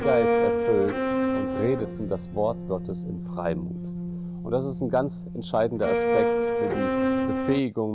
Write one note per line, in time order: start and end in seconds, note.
0.00 0.90 A#3
0.90 1.79 C4
1.79 5.82 F3
5.82 6.72 A#3
6.72 7.59 C4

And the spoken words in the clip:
Geist erfüllt und redeten das Wort Gottes in Freimut. Und das ist ein ganz entscheidender Aspekt für die Befähigung